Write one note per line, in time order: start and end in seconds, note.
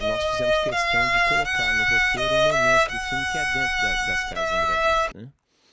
0.00 0.71 D#5
0.71 1.44 F5
1.44 2.17 F#5
2.17 2.51 D#5
2.51 2.87 E5
2.88 4.34 F#5
4.35 5.08 E5